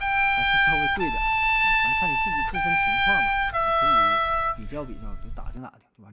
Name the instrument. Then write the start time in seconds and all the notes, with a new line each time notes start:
oboe
0.00 G5
0.99 A5
2.53 G5
3.53 E5